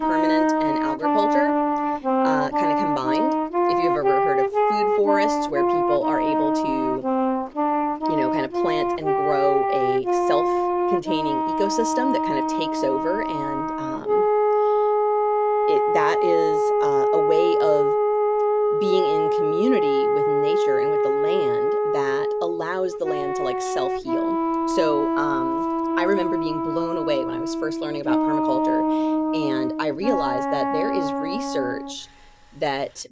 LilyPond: \new Staff \with { instrumentName = "saxophone" } { \time 4/4 \tempo 4 = 60 dis'4 d'4 c'8 d'8 dis'8 f'8 | g'8 gis'8 d'8 f'8 dis'4 c'8 d'8 | dis'8 f'8 g'4 f'4 dis'4~ | dis'2 gis'2~ |
gis'1~ | gis'2. fis'4 | e'1 | dis'2 cis'2 | }